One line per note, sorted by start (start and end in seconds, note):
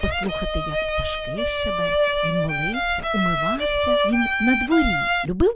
0.00 0.11 D#5
0.11 0.25 F5
0.28 1.37 D#5
1.37 2.48 D5
2.48 2.73 G5
2.73 3.01 F5
3.02 3.58 E5
3.59 4.11 D5
4.11 4.67 G5
4.70 5.26 F5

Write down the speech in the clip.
послухати, як пташки щебечуть. Він молився, умивався, він на дворі, любив